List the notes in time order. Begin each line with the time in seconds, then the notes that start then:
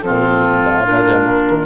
0.00 F3 C4 F4 A4
0.83 A#2 D4 A#4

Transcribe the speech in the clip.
Folgen, wo sie da war, sehr mochte.